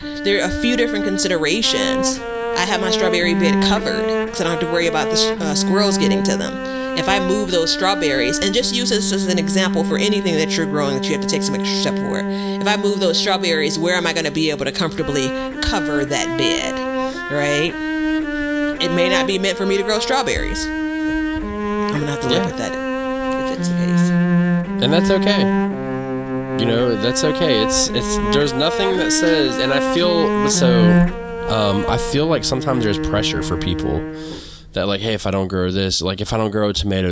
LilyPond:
\new Staff \with { instrumentName = "cello" } { \time 4/4 \tempo 4 = 56 d'4. c'8 ais8 a8 g8 a8 | ais8 a8 g4 c'4 d'4 | g1~ | g2 c'8 d'8 e'8 c'8 |
f'8 dis'8 d'8 c'8 ais4 dis'4 | gis8 ais8 c'4 f4 g4 | c4 c'4 gis8 ais8 dis'8 c'8 | gis8 f8 ais4 dis2 | }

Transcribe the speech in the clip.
There are a few different considerations. I have my strawberry bed covered because I don't have to worry about the uh, squirrels getting to them. If I move those strawberries, and just use this as an example for anything that you're growing that you have to take some extra step for. If I move those strawberries, where am I going to be able to comfortably cover that bed? Right? It may not be meant for me to grow strawberries. I'm gonna have to live Yeah. with that if it's the case. and that's okay you know that's okay it's it's there's nothing that says and i feel but so um i feel like sometimes there's pressure for people that like hey if i don't grow this like if i don't grow a tomato